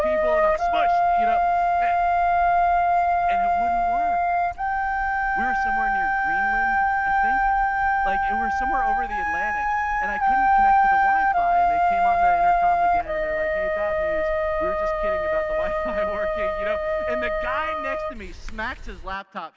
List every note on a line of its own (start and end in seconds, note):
0.00 0.57 D#5
0.58 4.54 F5
4.56 9.07 G5
9.07 10.20 G#5
10.20 11.33 G5
11.33 13.03 F5
13.05 18.14 D#5